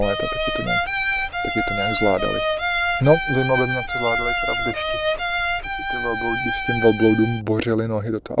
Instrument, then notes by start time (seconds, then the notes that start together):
violin
0.02 D#5
0.66 F5
0.86 G5
1.32 F5
2.17 D#5
2.58 F5
3.03 G5
3.87 F5
4.73 D#5
5.18 F5
5.63 G5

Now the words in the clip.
let a taky to nějak, taky to nějak zvládali. No, zajímavé mě, jak to zvládali teda v dešti. Když ty velbloud, s těm velbloudům bořili nohy do toho.